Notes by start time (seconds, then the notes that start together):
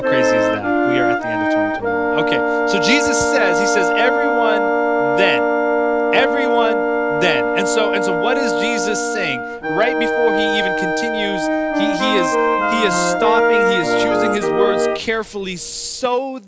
0.00 C4 D#4 A4 C5
0.58 D4 F4 A#4 F5
1.18 D#4 G5
1.80 A#3 D4 F5
9.61 D#3 D#4 G5
11.41 D#4
11.70 D4
11.98 C4 C5
12.30 A#3
12.57 G#3 F5
12.90 F3
13.18 A#3 A#4
13.80 A#2 D4
14.10 G#4
14.38 D#3 A#3 G4 D#5